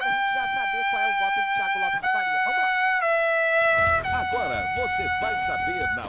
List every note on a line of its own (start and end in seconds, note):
0.00 2.00 G5
2.02 3.01 F#5
3.01 4.01 E5
4.03 6.00 F#5